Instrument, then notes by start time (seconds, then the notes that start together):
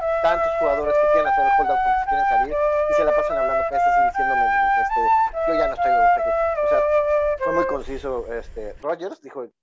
flute
0.00 E5
0.83 D5
1.24 G5
1.63 F#5
2.05 G5
2.50 D5
3.29 E5
3.70 F5
4.13 G5
4.88 A5
5.33 E5
5.76 F5
6.17 E5
6.55 D5
7.39 C5